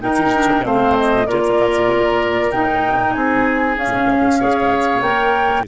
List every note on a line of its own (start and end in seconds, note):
0.00 0.31 D#4
0.00 0.64 D#4
0.00 0.65 A#4
0.00 0.64 G5
0.33 0.62 D4
0.62 1.26 A3
0.62 1.25 C4
0.62 1.27 C5
0.62 0.96 F5
0.97 1.26 D#5
1.26 2.51 A#3
1.26 2.51 F4
1.26 3.14 A#4
1.26 2.51 D5
2.51 3.76 D#4
2.51 3.15 D#4
2.51 3.12 G5
3.12 3.76 C4
3.12 4.39 G#4
3.12 3.75 G#5
3.76 5.01 C#4
3.76 4.40 C#4
3.76 5.02 F5
4.39 5.02 G#4
4.39 5.63 C#5
5.01 5.63 A#3
5.01 5.63 A#4
5.01 5.63 G5